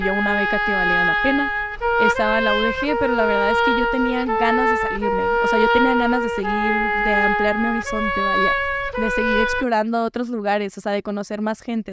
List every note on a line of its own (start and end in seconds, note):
0.00 1.77 G#4
1.80 2.14 A#4
2.14 2.86 C5
2.87 4.27 A#4
4.27 4.98 A4
5.01 6.43 A#4
6.43 7.85 G#4
7.85 8.92 C#5
8.93 9.64 B4